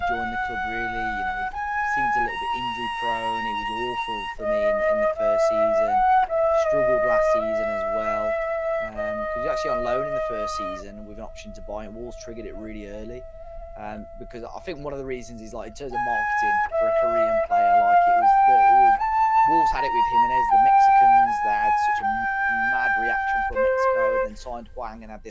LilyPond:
\new Staff \with { instrumentName = "flute" } { \time 4/4 \tempo 4 = 79 fis''2 gis''4 ais''4~ | ais''4.~ ais''16 dis''4 e''4 fis''16~ | fis''16 e''8 dis''4 e''2 dis''16~ | dis''2~ dis''16 e''4.~ e''16~ |
e''1~ | e''4 gis''4 e''4 f''4 | g''4 a''4 ais''4 g''4 | gis''4 g''2 c''4 | }